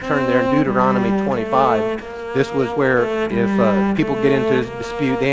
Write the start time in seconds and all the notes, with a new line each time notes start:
0.01 C4
0.65 G3
1.32 A3
1.99 A#3
2.97 A3
3.30 G3
3.97 A3
4.63 A#3